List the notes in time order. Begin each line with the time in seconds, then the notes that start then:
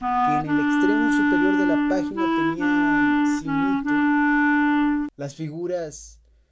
0.01 B3
0.45 D4
2.14 E4
2.56 D4
3.43 C#4
3.82 D4